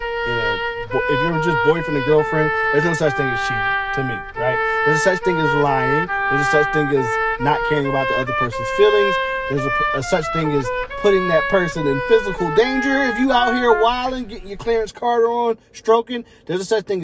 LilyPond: \new Staff \with { instrumentName = "oboe" } { \time 4/4 \tempo 4 = 138 ais'2 b'4 ais'4 | b'4 a'2 g'4~ | g'2 a'2 | ais'4 a'4 g'2 |
a'4 ais'4 c''4 d''8 c''8~ | c''2 d''4 f''8 e''8 | a'8 b'8 cis''2 b'4~ | b'8 a'8 gis'4. fis'4 f'8 | }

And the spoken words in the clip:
in a if you're just boyfriend and girlfriend, there's no such thing as cheating to me, right? There's a such thing as lying. There's a such thing as not caring about the other person's feelings. There's a, a such thing as putting that person in physical danger. If you out here wilding, getting your Clarence Carter on, stroking, there's a such thing